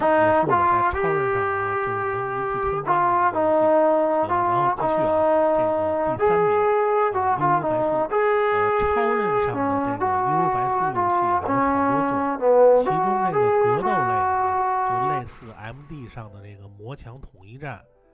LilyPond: \new Staff \with { instrumentName = "trombone" } { \time 4/4 \tempo 4 = 126 dis'4 f'4 g'2~ | g'2 f'4 dis'4~ | dis'4 f'4 dis'2~ | dis'4 gis'2 fis'8 f'8 |
dis'4 gis'2. | cis'4 fis'2 f'4 | cis'2 b4 fis'4 | gis'4 fis'2. | }